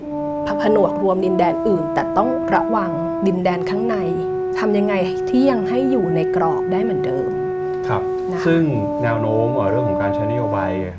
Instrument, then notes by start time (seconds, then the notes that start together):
horn
0.00 D4
1.12 E4
3.41 F#4
8.62 D4